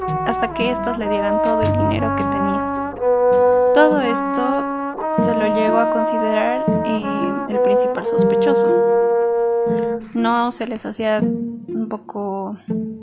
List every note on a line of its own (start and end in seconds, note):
0.00 0.50 F#4
0.50 1.00 E4
1.00 1.96 D#4
1.96 2.96 C#4
2.97 3.97 B3
3.97 4.97 C#4
5.01 7.01 D#4
7.01 7.49 C#4
7.49 7.99 B3
8.00 10.00 A#3